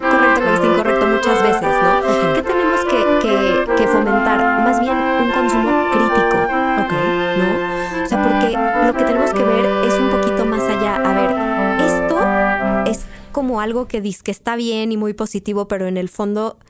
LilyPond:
<<
  \new Staff \with { instrumentName = "flute" } { \time 4/4 \tempo 4 = 148 c''4. d''8 e''4 fis''4 | g''4 e''4 c''4 d''4 | e''8 d''8 c''4 f''2 | g''4 a''2 g''4~ |
g''4 a''2. | g''4 f''4 e''4 d''4~ | d''2 e''2~ | e''4 d''2 e''4 | }
  \new Staff \with { instrumentName = "oboe" } { \time 4/4 g'4 a'8 b'8 c''2 | d''4 c''4 a'4 b'4 | c''4 g'4 f'2 | c''2 d''2 |
c''1 | b'4 a'4 g'8 a'8 b'4~ | b'2 c''4 g'4 | a'2 g'2 | }
  \new Staff \with { instrumentName = "clarinet" } { \time 4/4 e'4 f'4 g'4 a'4 | g'2 f'2 | g'8 f'8 e'8 d'8 c'2 | e'4 f'2. |
e'4 f'2~ f'8 e'8 | d'4 c'8 d'8 e'8 fis'8 g'4~ | g'2. c'4~ | c'2 b4 g4 | }
  \new Staff \with { instrumentName = "bassoon" } { \time 4/4 c'4 f4 c'4 b8 a8 | b4 c'4 f'4 e'8 d'8 | c'4 ais4 a2 | c'4 f'8 e'8 d'8 c'8 ais4 |
c'4 f2. | g4 a8 b8 c'4 g4~ | g2 c4 c'8 b8 | a8 g8 f4 g4 c4 | }
>>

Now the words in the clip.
correcto, lo que está incorrecto muchas veces, ¿no? Ok. ¿Qué tenemos que, que- que fomentar? Más bien un consumo crítico. Ok. ¿no? O sea, porque lo que tenemos que ver es un poquito más allá. A ver, esto es como algo que dice que está bien y muy positivo, pero en el fondo